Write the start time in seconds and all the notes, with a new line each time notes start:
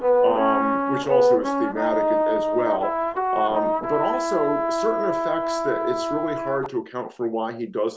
0.00 B3
0.36 C#4
1.06 B3
1.41 C#4
1.75 D#4
2.81 E4
3.16 F#4
3.52 D#4
3.82 E4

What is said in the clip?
um, which also is thematic as well. Um, but also certain effects that it's really hard to account for why he does